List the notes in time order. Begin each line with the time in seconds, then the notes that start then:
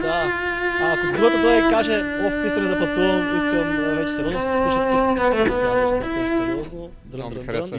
0.00 F4
1.17 E4
1.73 D4
4.33 C4
5.17 B3
5.31 A3
5.48 B3
6.02 E4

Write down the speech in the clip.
да. А ако другата дойде и каже, оф, писаме да пътувам, искам вече сериозно, скуша такъв, оф, аз вече търся нещо сериозно, дрън, дрън, дрън.